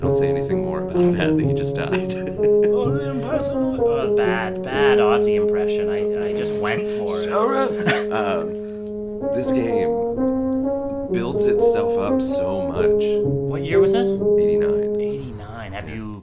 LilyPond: \new Staff \with { instrumentName = "tuba" } { \time 4/4 \tempo 4 = 127 cis4 fis4 f8 dis8 cis4 | fis4 gis4 cis4 cis'8 c'8 | ais8 gis8 fis4 gis2~ | gis1~ |
gis2.~ gis8 cis'8 | c'8 ais4 c'4 cis'4 fis8 | gis8 ais4 c'8 cis'4 gis4 | cis4 g4 gis2 | }